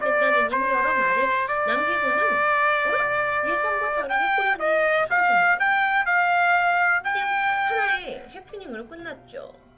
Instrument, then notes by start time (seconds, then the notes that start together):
trumpet
0.00 D5
0.51 C5
1.47 D5
4.08 G5
4.59 D#5
5.10 F5
5.59 G5
6.05 F5
7.03 G5